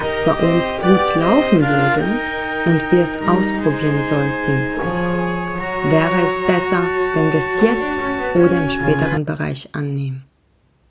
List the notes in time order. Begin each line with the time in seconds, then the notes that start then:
0.00 D#4 G4 A#4 D#5
0.38 C4 C5
0.81 B3 D5
1.19 C4 C5 D#5
1.59 D4 F4 A#4 F5
1.98 D#4 G5
3.20 G3 A#5
3.57 G#3 C5 G#5
4.80 F3 G#4 C#5
5.58 F#3 F#4 A#5
6.81 A5
7.61 A3
7.79 D4
8.00 C#4
8.17 B3
8.39 C#4 G#5
8.80 C#3 F4
9.01 B4